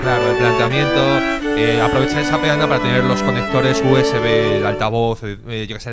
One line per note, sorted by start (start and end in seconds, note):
0.00 0.36 B3
0.00 0.69 F#4
0.00 0.37 D5
0.00 0.70 A5
0.36 0.70 A3
0.36 0.70 C#5
0.70 1.06 B3
0.70 1.40 E4
0.70 1.05 D5
0.70 1.39 G5
1.06 1.39 C#4
1.06 1.41 E5
1.39 1.74 D4
1.39 3.47 D4
1.39 2.11 A4
1.39 2.78 F#5
1.75 2.09 C#4
2.12 2.46 B3
2.12 3.47 B4
2.46 2.80 A3
2.78 3.46 G3
2.78 3.82 E5
3.46 4.15 A3
3.46 4.15 C#4
3.46 4.85 A4
3.82 4.86 D5
4.15 4.84 D3
4.15 4.83 F#4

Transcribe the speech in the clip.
Claro, el planteamiento, eh, aprovechar esa peana para tener los conectores USB, el altavoz, eh, yo qué sé,